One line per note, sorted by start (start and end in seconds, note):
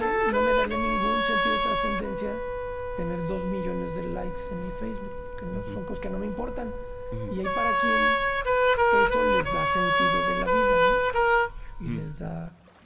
0.00 0.32 A4
0.32 0.66 B4
0.70 2.03 C#5
2.03 7.42 B4
7.43 8.44 C#5
8.45 8.77 B4
8.77 9.09 A#4
9.09 9.43 B4
9.44 10.45 C#5
10.45 11.13 B4
11.13 11.47 A#4